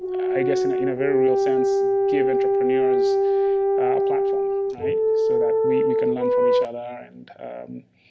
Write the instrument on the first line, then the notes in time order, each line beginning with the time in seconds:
horn
0.00 F#4
0.95 G4
4.80 A4
6.17 B4